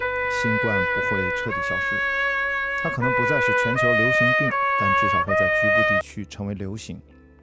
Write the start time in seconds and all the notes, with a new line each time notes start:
0.00 B4
1.49 C#5
3.00 B4
3.75 D#5
4.50 C#5
5.27 D#5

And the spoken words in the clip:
新冠不会彻底消失，它可能不再是全球流行病，但至少会在局部地区成为流行。